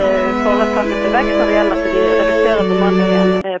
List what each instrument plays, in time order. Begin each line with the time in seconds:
0.00 cello G#3, viola B3, violin B4 E5
0.84 viola E4, violin D5
1.71 cello A3, violin A4 C#5
2.57 cello F#3, viola F#4, violin D5